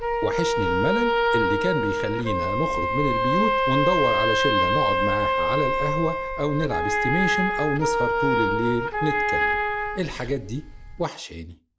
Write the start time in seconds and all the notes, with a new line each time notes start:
0.00 A#4
2.24 C5
6.69 G#4
7.79 A#4
8.91 G#4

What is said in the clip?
وحشني الملل اللي كان بيخلينا نخرج من البيوت وندور على شلة نقعد معاها على القهوة أو نلعب استيميشن أو نسهر طول الليل نتكلم. الحاجات دي وحشاني.